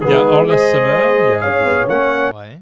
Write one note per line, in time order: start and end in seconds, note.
0.00 1.44 G#3
0.00 0.48 B3
0.00 0.47 D#4
0.00 0.47 G#4
0.47 1.87 G#4
0.47 1.40 C5
0.47 1.40 D#5
1.40 1.64 C#4
1.40 2.31 C#5
1.40 1.86 F5
1.64 1.87 B3
1.88 2.31 A#3
1.88 2.31 C#4
1.88 2.31 F#5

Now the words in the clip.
Il y a All Last Summer, il y a Voulez-vous, Ouais.